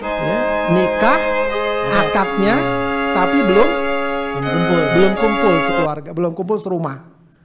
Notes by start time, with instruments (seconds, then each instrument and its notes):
0.00 bassoon G#3, trombone D#4, violin C5 G#5
1.48 trombone G#4, violin D#5
2.22 bassoon C#4, violin C#5 F5
4.41 bassoon C4, violin D#5 F#5
5.15 bassoon C#4, violin C#5 F5
5.70 violin C5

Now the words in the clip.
Ya, nikah Adat. akadnya tapi belum Belum kumpul. belum kumpul sekeluarga, belum kumpul serumah.